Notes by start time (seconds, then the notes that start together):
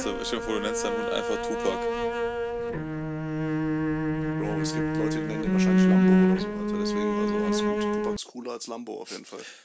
0.00 A#3
2.74 D#3
5.45 F#3
6.38 G#3